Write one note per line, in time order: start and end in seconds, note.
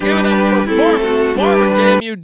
0.00 0.67 G3
0.00 0.67 D4
0.00 0.65 G4
0.00 0.67 B4
0.65 1.35 A3
0.65 1.35 C4
0.65 0.99 E4
0.65 1.37 A4
1.03 1.37 F#4
1.35 2.00 G3
1.35 2.00 D4
1.35 1.70 G4
1.41 2.00 B4
1.70 2.00 B4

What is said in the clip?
Give it up for former, former JMU